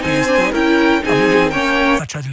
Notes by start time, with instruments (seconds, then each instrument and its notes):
0.00 cello C4, viola D#4, violin C5 G#5
0.27 viola D4
0.40 viola D#4
0.51 cello C#4, viola E4, violin A#4 G5
1.01 cello C4, viola D#4, violin G#4 G#5
1.50 cello A#3, viola C#4, violin C#5 G5